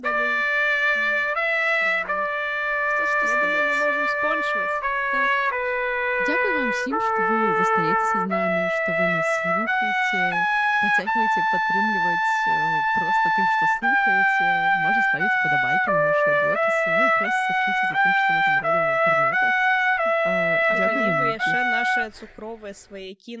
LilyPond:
\new Staff \with { instrumentName = "trumpet" } { \time 4/4 \tempo 4 = 87 d''2 e''4 d''4~ | d''2. cis''4 | b'2 a'2 | e''2 fis''4 gis''4 |
a''1 | g''2 fis''4 d''4 | e''4 fis''4 g''4 e''4 | fis''4 e''2 fis''4 | }